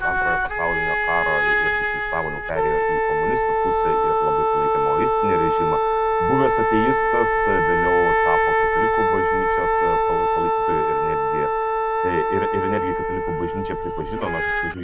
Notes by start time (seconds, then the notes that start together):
0.00 F#4
0.49 G#4
2.55 A4
14.23 G#4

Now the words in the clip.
antrojo pasaulinio karo irgi flirtavo, jau perėjo į komunistų pusę ir labai palaikė maoistinį režimą. Buvęs ateistas, vėliau tapo katalikų bažnyčios palaikytojų ir netgi e, Ir, ir netgi katalikų bažnyčia pripažino, nors iš pradžių